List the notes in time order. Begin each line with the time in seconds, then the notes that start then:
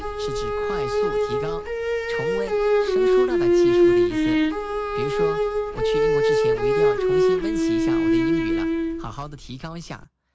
0.00 G#4
1.66 A#4
2.47 G#4
2.87 F#4
3.29 F4
4.10 D#4
4.51 G#4
5.76 A4
6.57 G#4
6.98 F#4
7.40 E4